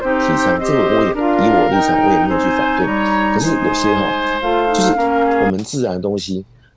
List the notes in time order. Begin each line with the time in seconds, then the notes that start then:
0.00 C4 D#4 G4 C5
0.57 G4 C5 D#5
1.13 D4 F4 A#4 F5
1.71 D#4 G5
2.28 C4 C5 G#5
2.81 G3 C#5 A#5
3.40 G#3 C5 G#5
4.41 A3 F4 F5
4.67 D#4
4.94 A#3 C#4 A#4
5.26 G#4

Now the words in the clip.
提倡，这个我也以我立场我也没有去反对，可是有些哈，就是我们自然的东西。